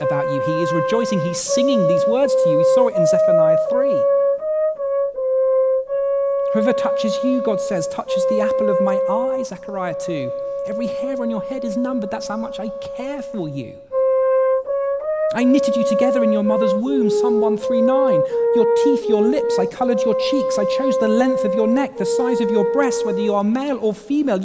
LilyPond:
\new Staff \with { instrumentName = "horn" } { \time 4/4 \tempo 4 = 82 c''2 cis''4 c''4 | dis''4 cis''4 dis''8 cis''8 c''4 | cis''2. c''4~ | c''4 cis''2.~ |
cis''2. c''4 | cis''8 dis''8 cis''4. c''8 gis'4 | c''4 ais'4 gis'8 ais'8 c''4~ | c''2 ais'2 | }